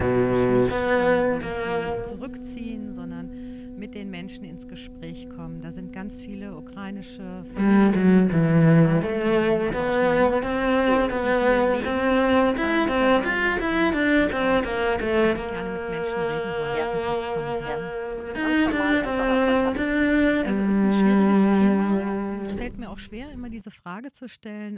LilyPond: \new Staff \with { instrumentName = "cello" } { \time 4/4 \tempo 4 = 85 b,4 b4 ais4 b4~ | b1~ | b2~ b8. g8 fis8 e16~ | e8. a4 b4 c'4 b16~ |
b8. c'4 e'8 c'8 f'8 e'8 d'16~ | d'16 c'8 ais8 a8 ais2~ ais16~ | ais2 dis'8 d'8 c'4 | d'4 g2. | }